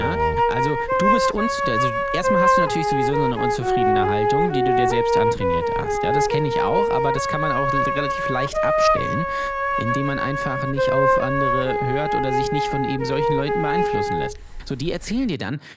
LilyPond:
\new Staff \with { instrumentName = "flute" } { \time 4/4 \tempo 4 = 134 ais'2 c''4 cis''4~ | cis''4 c''4 gis'4 ais'8 gis'8 | fis'4 gis'4 fis'4 ais'4 | b'8 ais'8 gis'4 ais'2 |
cis''2. dis''4 | cis''1 | c''4 cis''4 gis'2~ | gis'4 ais'4 gis'2 | }